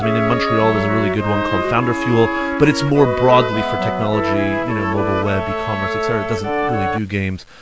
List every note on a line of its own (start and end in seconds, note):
0.00 0.58 C#4
0.00 0.59 G#4
0.00 1.16 C#5
0.00 0.30 E5
0.30 0.59 D#5
0.59 1.18 F#3
0.59 0.87 A4
0.59 1.17 E5
0.87 1.16 F#4
1.16 1.74 G#3
1.16 1.49 D#4
1.16 1.74 C5
1.16 1.74 D#5
1.49 1.60 E4
1.60 1.73 F#4
1.73 2.32 C#3
1.73 2.90 E4
1.73 2.62 G#4
1.73 2.90 C#5
2.34 2.92 C#4
2.62 2.91 A#4
2.92 3.23 B3
2.92 3.51 F#4
2.92 4.11 B4
2.92 3.50 D#5
3.23 3.50 A3
3.50 3.78 G#3
3.50 4.09 B3
3.50 4.68 E5
3.78 4.07 F#3
4.08 4.66 E3
4.08 5.22 E4
4.08 4.36 A4
4.36 4.65 G#4
4.66 6.42 A3
4.66 4.95 A4
4.66 4.95 C#5
4.95 5.25 B4
4.95 5.22 D5
5.22 6.97 A4
5.22 6.42 C#5
5.22 6.39 E5
6.42 6.98 D3
6.42 6.71 D5
6.42 6.98 F#5
6.72 6.98 C#5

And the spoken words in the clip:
I mean, in Montreal, there's a really good one called Founder Fuel, but it's more broadly for technology, you know, mobile web, e-commerce, etc. It doesn't really do games.